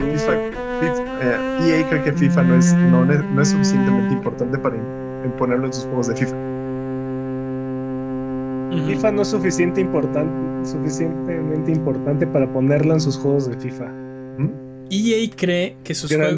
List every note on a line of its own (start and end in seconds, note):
0.00 0.52 A3
0.55 1.06 B3
1.06 2.13 C4
2.13 3.19 F3
3.19 4.27 G3
4.28 16.07 C3